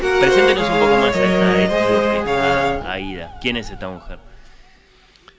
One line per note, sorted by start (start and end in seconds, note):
0.00 0.56 A#3
0.00 0.55 F#4
0.00 0.27 A#4
0.00 0.57 F#5
0.27 0.55 C5
0.55 1.12 G#3
0.55 1.11 G#4
0.55 1.68 C#5
0.55 1.13 F5
1.13 1.68 F#3
1.13 1.70 A#4
1.13 2.25 D#5
1.68 2.24 G#3
1.68 2.82 G#4
1.68 2.24 C5
2.24 2.80 C#3
2.24 2.82 C#5
2.24 2.81 F5